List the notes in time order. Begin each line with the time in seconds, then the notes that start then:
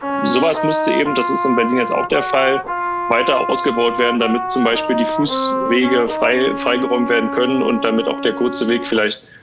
0.00 C#4
0.54 D#4
1.05 F4
2.12 F#4
2.67 F4
4.19 F#4
4.74 D#4
5.28 C4
5.80 C#4
6.08 D#4
6.32 C#4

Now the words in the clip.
Sowas müsste eben, das ist in Berlin jetzt auch der Fall, weiter ausgebaut werden, damit zum Beispiel die Fußwege frei, freigeräumt werden können und damit auch der kurze Weg vielleicht